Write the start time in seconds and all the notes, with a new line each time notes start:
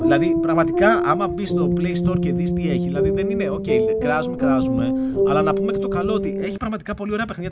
0.00 E4
0.73 F4
1.49 F3
2.95 G3
3.67 A3
4.01 B3
4.40 C4
5.15 G3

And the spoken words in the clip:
Δηλαδή, πραγματικά, άμα μπεις στο Play Store και δεις τι έχει, δηλαδή δεν είναι. Οκ, okay, κράζουμε, κράζουμε. Αλλά να πούμε και το καλό ότι έχει πραγματικά πολύ ωραία παιχνίδια.